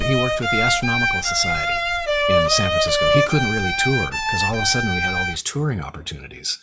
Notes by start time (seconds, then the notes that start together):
0.00 D#5
0.41 F5
0.81 G5
1.24 F5
2.06 D5
2.47 D#5
2.87 D5
3.29 G5
4.11 A5
4.53 G5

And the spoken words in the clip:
He worked with the Astronomical Society in San Francisco. He couldn't really tour because all of a sudden we had all these touring opportunities.